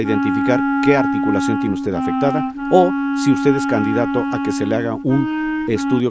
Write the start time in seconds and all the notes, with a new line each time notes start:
0.00 C#4
1.89 C4
2.53 C#4
5.06 D#4
5.70 C#4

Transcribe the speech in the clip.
identificar qué articulación tiene usted afectada o si usted es candidato a que se le haga un estudio